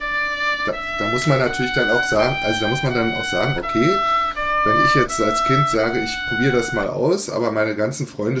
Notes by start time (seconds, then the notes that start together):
0.00 D5
0.72 E5
1.45 F#5
2.18 G5
2.89 F#5
3.62 E5
4.35 D5
5.08 E5
5.78 F#5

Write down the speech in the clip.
da, da muss man natürlich dann auch sagen, also da muss man dann auch sagen, okay, wenn ich jetzt als Kind sage, ich probiere das mal aus, aber meine ganzen Freunde